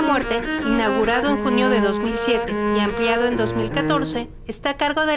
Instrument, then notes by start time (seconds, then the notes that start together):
cello
0.00 C#4
0.22 A#3
0.44 D#4
0.62 C#4
0.83 C4
1.04 A#3
1.25 G#3
2.06 A#3
2.48 G#3
2.89 A#3
3.33 A#2
3.71 D#3